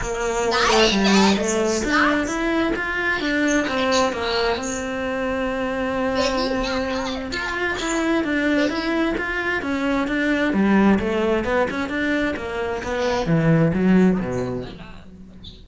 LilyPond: \new Staff \with { instrumentName = "cello" } { \time 4/4 \tempo 4 = 131 ais4. a8 g4 a4 | d'4 e'4 f'4 d'4 | c'4 ais4 c'2~ | c'1 |
f'4 e'4 d'4 e'4 | f'4 cis'4 d'4 g4 | a4 b8 cis'8 d'4 ais4 | b4 e4 fis4 b,4 | }